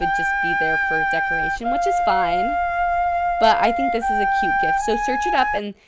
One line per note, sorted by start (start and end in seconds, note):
0.00 1.59 G5
1.62 4.00 F5
4.00 4.78 G5
4.78 5.58 G#5